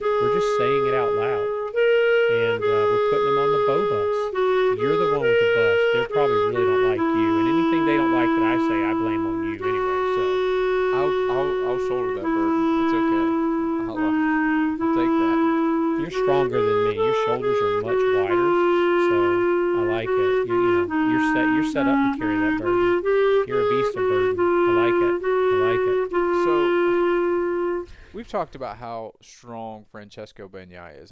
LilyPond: \new Staff \with { instrumentName = "clarinet" } { \time 4/4 \tempo 4 = 69 gis'2 ais'4 gis'4~ | gis'4 fis'8 gis'8 ais'4 gis'8 fis'8 | e'2. fis'4~ | fis'2 e'2 |
dis'4 e'4. fis'8 gis'8 a'8 | gis'8 fis'8 f'2 fis'8 f'8 | dis'4 cis'8 dis'8 f'8 g'8 gis'8 fis'8 | f'4 fis'4 f'2 | }